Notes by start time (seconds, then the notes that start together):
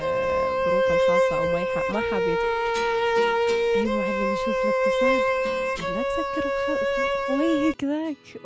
0.00 C5
1.93 A#4
3.85 C5
5.80 C#5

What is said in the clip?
ظروفه الخاصة أو ما. ما حاب يت... أي معلم يشوف الاتصال؟ لا تسكر. في وجهك ذاك.